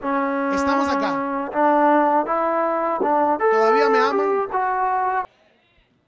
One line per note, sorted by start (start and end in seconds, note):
0.02 1.52 C#4
1.52 2.25 D4
2.25 3.00 E4
3.02 3.40 D4
3.40 4.10 A4
4.10 4.48 G4
4.52 5.25 F#4